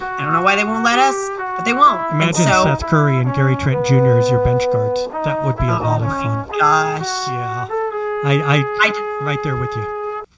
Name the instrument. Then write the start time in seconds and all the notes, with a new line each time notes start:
trombone
0.00 F#4
0.92 G4
1.38 F#4
1.85 E4
2.35 D#4
2.80 E4
3.25 C#4
3.70 B3
5.12 D#4
5.56 E4
5.81 D#4
6.00 C#4
6.52 G#4
6.99 F#4
7.68 A4
7.92 G#4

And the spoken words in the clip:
I don't know why they won't let us, but they won't. Imagine so- Seth Curry and Gary Trent Jr. as your bench guards. That would be a oh lot Oh of my fun. Gosh. Yeah, I, I, I just- right there with you.